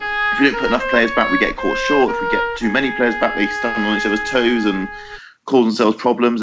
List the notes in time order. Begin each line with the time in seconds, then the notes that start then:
0.00 G#4
0.51 A#4
0.79 C5
1.01 C#5
1.57 C5
2.07 A#4
2.61 G#4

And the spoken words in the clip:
if we don't put enough players back, we get caught short. If we get too many players back, they stand on each other's toes and cause themselves problems.